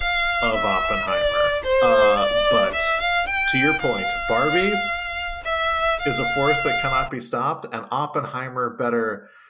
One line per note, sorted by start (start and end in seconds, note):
0.00 0.53 F5
0.53 1.07 E5
1.07 1.62 D5
1.63 2.17 C5
2.17 2.71 D5
2.72 3.00 E5
3.00 3.26 F5
3.26 3.79 G5
3.79 5.43 F5
5.44 5.99 E5
5.99 7.08 F5